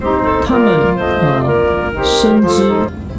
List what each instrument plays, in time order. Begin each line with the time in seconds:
0.00 bassoon C4, saxophone D#4, clarinet G4, flute C5
0.23 clarinet A4
0.46 bassoon A#3, saxophone F4, clarinet A#4, flute D5
0.94 bassoon A3, clarinet C5, flute D#5
1.42 bassoon A#3, clarinet A#4, flute D5
1.92 bassoon D#3, saxophone G4, flute C5
2.40 bassoon F3, saxophone F4, clarinet A4
2.66 saxophone D#4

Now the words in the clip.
他们啊深知